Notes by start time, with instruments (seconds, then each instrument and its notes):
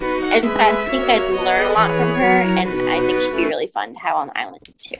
0.00 cello B3, viola D#4, violin F#4 B4
0.21 cello A#3, violin F#5
0.42 cello G#3, viola G#4, violin B4 E5
0.87 cello A#3, viola F#4, violin C#5
1.30 cello B3, violin D#5
1.55 viola G#4, violin B4
1.66 viola A4
1.74 cello E3, viola G#4, violin C#5
2.19 cello F#3, viola F#4, violin A#4
2.43 viola E4
2.64 cello B2, viola D#4, violin F#4 B4
3.11 cello B3
3.31 cello A3, viola C#4